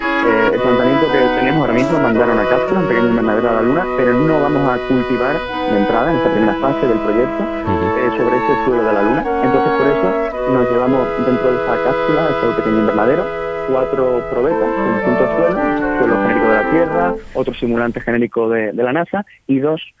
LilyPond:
<<
  \new Staff \with { instrumentName = "flute" } { \time 4/4 \tempo 4 = 112 cis''4 dis''8 e''8 fis''4 e''4 | dis''4 cis''4 dis''2~ | dis''2~ dis''16 fis''4 gis''8.~ | gis''16 e''2 cis''4 a''8.~ |
a''16 gis''4 fis''4 e''4 dis''8.~ | dis''16 e''2.~ e''8.~ | e''2. c''4 | d''4. c''8 b'4 a'8 b'16 c''16 | }
  \new Staff \with { instrumentName = "oboe" } { \time 4/4 gis'8 ais'8 b'2~ b'8 ais'8 | b'4 ais'4 b'2~ | b'1~ | b'2~ b'16 a'4 cis''8.~ |
cis''16 b'4 cis''2 b'8.~ | b'1~ | b'2. a'4~ | a'4 g'8 fis'8 g'2 | }
  \new Staff \with { instrumentName = "clarinet" } { \time 4/4 e'4 fis'8 e'8 dis'4 e'4 | fis'1~ | fis'2~ fis'16 dis'4 e'8.~ | e'1~ |
e'8. dis'8 cis'2 fis'8.~ | fis'16 gis'2.~ gis'8.~ | gis'2. e'4 | a4 d'2 e'8 c'8 | }
  \new Staff \with { instrumentName = "bassoon" } { \time 4/4 cis'4 b4 b,4 cis4 | dis8 e8 fis4 b,2~ | b,2~ b,16 b4 e8.~ | e16 gis2 a4.~ a16~ |
a16 e'4 ais2 b8.~ | b16 e2.~ e8.~ | e2. a8 g8 | fis8 e8 d4 g8 a8 c'8 a8 | }
>>